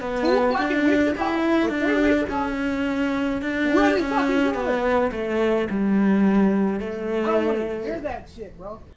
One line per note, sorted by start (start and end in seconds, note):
0.00 0.57 B3
0.57 1.14 D4
1.17 1.68 E4
1.68 2.25 D4
2.28 3.41 C#4
3.41 3.98 D4
3.99 4.54 C#4
4.54 5.10 B3
5.11 5.68 A3
5.70 6.79 G3
6.79 7.92 A3